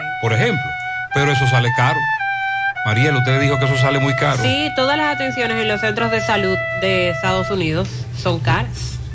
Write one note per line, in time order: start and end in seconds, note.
0.00 1.08 F#5
1.10 1.64 G5
1.65 2.18 A5
2.18 2.72 G5
2.75 3.27 F#5
3.27 4.35 E5
4.37 5.97 F#5
5.97 7.59 E5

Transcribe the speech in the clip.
por ejemplo. Pero eso sale caro. Mariel, usted dijo que eso sale muy caro. Sí, todas las atenciones en los centros de salud de Estados Unidos son caras.